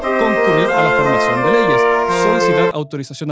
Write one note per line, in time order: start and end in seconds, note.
0.00 0.35 C4
0.00 0.71 G4
0.00 1.70 C5
0.00 0.68 D#5
0.35 0.69 A#3
0.68 1.39 A3
0.68 2.71 F4
0.68 1.02 F5
1.04 1.36 D#5
1.36 2.07 A#3
1.36 2.04 D5
1.70 2.38 A#4
2.07 2.71 F3
2.07 2.71 C5
2.39 2.71 A4